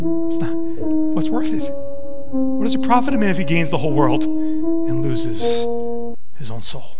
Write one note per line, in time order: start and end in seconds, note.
0.00 0.77 E4
0.80 1.57 D#4
1.57 2.31 C#4
2.31 3.08 C4
3.09 3.85 C#4
3.85 4.61 D#4
4.61 5.38 E4
5.39 6.14 A#3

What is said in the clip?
It's not. What's worth it? What does it profit a man if he gains the whole world and loses his own soul?